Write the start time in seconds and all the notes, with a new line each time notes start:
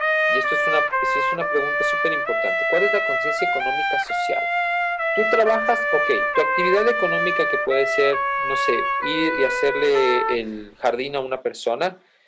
0.00 D#5
0.44 D5
0.91 C5
1.40 D5
2.25 E5
3.38 F5
3.59 G5
4.08 F5
4.98 E5
5.45 D5
6.34 C5
6.76 D5
7.69 E5
8.12 C#5
9.01 B4
9.94 A4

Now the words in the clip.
Y esto es una, esto es una pregunta súper importante. ¿Cuál es la conciencia económica social? Tú trabajas, ok, tu actividad económica que puede ser, no sé, ir y hacerle el jardín a una persona,